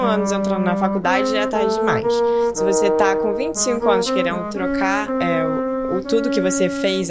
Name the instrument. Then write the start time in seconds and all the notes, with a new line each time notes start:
bassoon
0.00 G3
1.02 C4
1.52 A3
2.01 A#3
2.55 D#3
3.54 G#3
3.80 A#3
4.04 C4
4.29 G#3
4.54 C#4
5.05 C4
6.03 C#4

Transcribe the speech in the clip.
anos entrando na faculdade, já é tarde demais. Se você tá com 25 anos querendo trocar é, o tudo que você fez